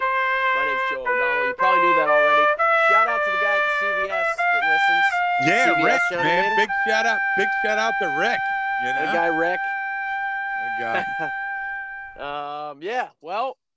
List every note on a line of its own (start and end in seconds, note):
0.00 1.01 C5
1.05 1.56 B4
1.58 2.05 C5
2.05 2.56 D5
2.58 3.07 E5
3.07 4.09 D5
4.10 4.36 E5
4.37 4.61 F5
4.61 5.11 G5
5.11 6.13 F5
6.17 6.67 A5
6.67 12.31 G5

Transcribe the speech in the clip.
My name's Joe O'Donnell. You probably knew that already. Shout out to the guy at the CVS that listens. Yeah, CVS, Rick, Johnny man. Mita. Big shout out. Big shout out to Rick. You know, That guy Rick. That guy. um, yeah, well,